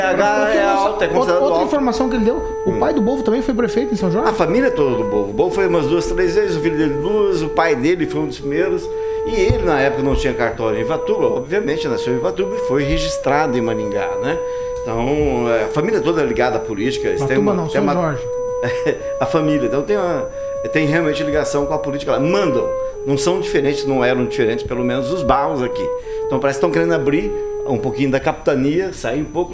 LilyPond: \new Staff \with { instrumentName = "horn" } { \time 4/4 \tempo 4 = 68 cis'4 gis'4 a'2 | gis'8 a'8 b'4 a'2~ | a'4 fis'8 gis'8 a'2 | b'4 ais'4 b'8 cis''8 b'4~ |
b'4 a'2 gis'4 | a'16 cis''16 b'4 cis''4 c''8 cis''4~ | cis''4 c''4 gis'2 | cis''4 b'8 a'8 gis'2 | }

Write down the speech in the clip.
alto, é outra, considerado outra alto. informação que ele deu, o pai do Bovo também foi prefeito em São Jorge? A família toda do Bovo. O Bovo foi umas duas, três vezes, o filho dele duas, o pai dele foi um dos primeiros. E ele, na época, não tinha cartório em Ivatuba, obviamente, nasceu em Ivatuba e foi registrado em Maringá, né? Então, é, a família toda é ligada à política. Batuba uma- não, tem uma- Jorge. a família. Então tem, uma, tem realmente ligação com a política lá. Mandam. Não são diferentes, não eram diferentes, pelo menos os barros aqui. Então parece que estão querendo abrir um pouquinho da capitania, sair um pouco